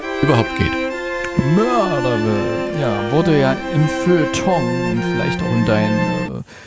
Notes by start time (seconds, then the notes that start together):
0.00 E4 G4 C5 G5
0.47 C4 E4
0.90 F4 A5
1.38 E4
1.82 D4 D5
2.26 C4
2.69 A#3 G5
3.18 G3
3.57 C4 E4 C5
4.49 F3 F4 A5
4.94 A#4 G5
5.38 D#4 C5 A5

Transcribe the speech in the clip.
überhaupt geht. Murderville, ja, wurde ja im Feuilleton und vielleicht auch in deinen äh,